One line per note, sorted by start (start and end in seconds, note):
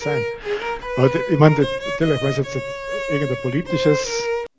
0.00 0.39 A#4
0.43 0.59 G#4
0.59 0.79 A#4
0.81 1.42 B4
1.44 1.60 A#4
1.60 1.80 C5
1.80 2.00 C#5
2.01 2.42 D#5
2.43 3.64 C#5
3.66 4.05 C5
4.05 4.45 A#4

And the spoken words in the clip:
sein. Aber ich meine, natürlich, wenn es jetzt irgendein politisches